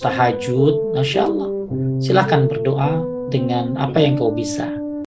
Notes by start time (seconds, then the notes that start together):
0.01 C4
0.28 B3
0.55 A3
1.12 G3
1.69 C3
2.24 A3
2.82 B3
3.36 C4
3.96 D4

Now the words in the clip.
tahajud, masya Allah, silakan berdoa dengan apa yang kau bisa.